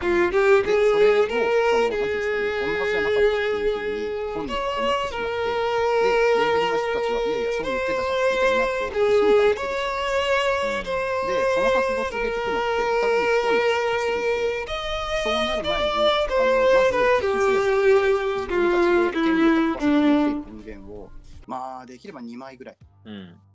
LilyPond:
\new Staff \with { instrumentName = "violin" } { \time 4/4 \tempo 4 = 94 f'8 g'8 gis'4 ais'4 gis'4~ | gis'2. cis''4 | ais'1 | c''2 gis'4 cis''4~ |
cis''4 c''2 ais'4~ | ais'2. dis''4~ | dis''8 d''4 c''4 b'8 g'4~ | g'4 f'4 e'4 d'4 | }